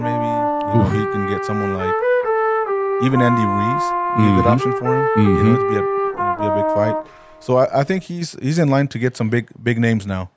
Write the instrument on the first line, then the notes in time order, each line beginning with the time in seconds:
trombone
0.00 D4
0.88 G4
1.79 A4
2.01 B4
2.24 A4
2.66 G4
3.13 F4
4.58 G4
4.84 A4
5.24 G4
6.17 F4
6.37 D#4